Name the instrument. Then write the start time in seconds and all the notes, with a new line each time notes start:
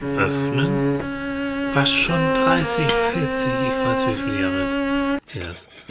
cello
0.00 C#3
1.00 C#4
2.08 C4
2.61 A#3
3.12 C4
4.16 C#4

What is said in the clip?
öffnen, was schon 30, 40, ich weiß wie viele Jahre her ist.